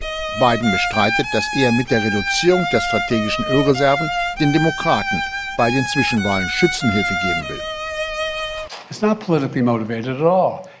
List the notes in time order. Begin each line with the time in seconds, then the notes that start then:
0.01 D#5
0.62 F5
0.92 G5
1.23 G#5
1.87 G5
2.50 F5
3.09 D#5
3.74 F5
4.36 G5
5.58 G#5
6.17 F#5
6.80 F5
7.42 D#5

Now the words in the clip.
Biden bestreitet, dass er mit der Reduzierung der strategischen Ölreserven den Demokraten bei den Zwischenwahlen Schützenhilfe geben will. It's not politically motivated at all.